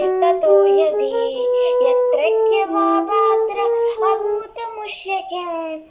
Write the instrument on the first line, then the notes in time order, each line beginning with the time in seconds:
horn
0.00 F#4
0.45 G4
0.90 G#4
1.10 A#4
1.34 B4
2.22 A4
2.64 E4
3.08 A4
3.54 A#4
3.96 A4
4.18 G#4